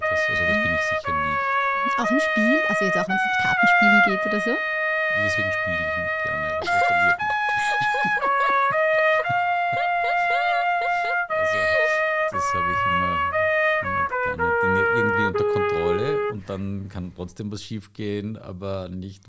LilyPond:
\new Staff \with { instrumentName = "trumpet" } { \time 4/4 \tempo 4 = 117 dis''2 cis''2 | dis''2 fis''4 f''4 | dis''1~ | dis''4 f''4 gis''2 |
cis''4 dis''4 f''2~ | f''2 dis''2 | cis''2 dis''4 cis''8 b'8 | ais'2 gis'2 | }